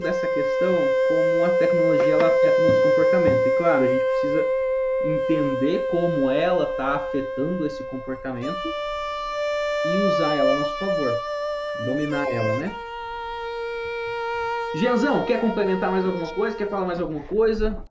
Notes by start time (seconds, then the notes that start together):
0.00 C5
8.42 D5
12.10 C5
12.66 A#4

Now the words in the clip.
dessa questão, como a tecnologia ela afeta o nosso comportamento. E claro, a gente precisa entender como ela está afetando esse comportamento e usar ela a nosso favor. Dominar ela, né? Gianzão, quer complementar mais alguma coisa? Quer falar mais alguma coisa?